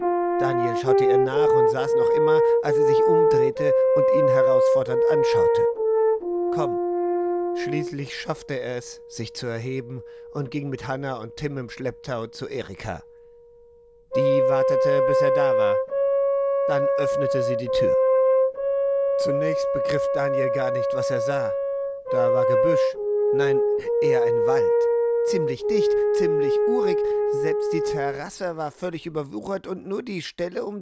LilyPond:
\new Staff \with { instrumentName = "horn" } { \time 4/4 \tempo 4 = 68 f'4 g'8 a'8 ais'4 a'4 | c''4. ais'4 a'8 f'4~ | f'4 ais'2.~ | ais'1 |
c''2 cis''2 | c''4 cis''2.~ | cis''4 c''4 gis'4 ais'4~ | ais'4 gis'2. | }